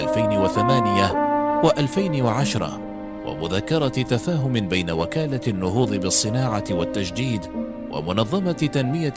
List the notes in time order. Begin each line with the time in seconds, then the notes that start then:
0.00 D#4
0.54 F4
1.12 D4
1.66 D#4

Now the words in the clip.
2008 و2010 ومذكرة تفاهم بين وكالة النهوض بالصناعة والتجديد ومنظمة تنمية